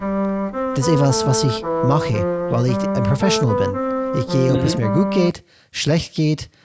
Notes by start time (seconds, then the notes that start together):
0.00 G3
0.52 C4
0.80 B3
1.07 A3
1.61 E3
2.11 F3
2.66 G3
3.19 A3
3.45 B3
3.72 C4
4.27 F3
4.80 G3